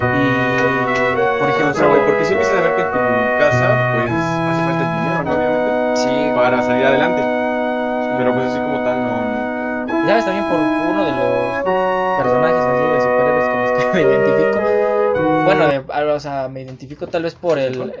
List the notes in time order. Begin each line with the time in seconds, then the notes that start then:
0.00 B2 F#4 B4 D#5
0.59 B3
0.86 E5
1.14 A#3 C#5 F#5
1.72 G#3 G#4 B4 E5
2.33 A#3 F#4 C#5
2.91 B3 B4 D#5
3.50 B2
4.05 E3 E4 G#5
5.23 B3 D#4 F#5
9.87 E4 G#5
10.48 D#4
11.07 C#4 C#5
11.63 F#3 F#4 A#5
12.23 B3 B4 D#5
13.97 G3 A#4 C#5
14.57 G#3 G#4 B4
15.13 D#3 F#4 F#5
15.45 A#4